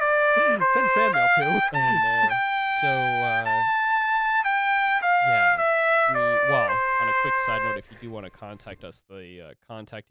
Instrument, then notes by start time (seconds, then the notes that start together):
trumpet
0.00 D5
0.59 C5
1.13 F5
1.41 G5
1.74 A5
2.29 G5
3.45 A5
4.44 G5
5.01 F5
5.57 E5
6.14 D5
6.68 C5